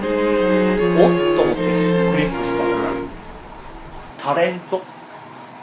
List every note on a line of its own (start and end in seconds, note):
0.00 0.39 G#3
0.00 0.78 D#4
0.00 1.54 G#4
0.00 0.77 C5
0.39 0.78 F#3
0.77 1.18 F3
0.77 1.55 F4
0.77 1.54 C#5
1.19 1.57 D#3
1.54 2.30 F3
1.54 1.94 D#4
1.54 2.32 A4
1.54 2.31 C5
1.95 3.10 C#4
2.30 3.07 A#2
2.30 3.08 F4
2.30 3.08 A#4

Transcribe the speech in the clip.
おっと思ってクリックしたのが、タレントっ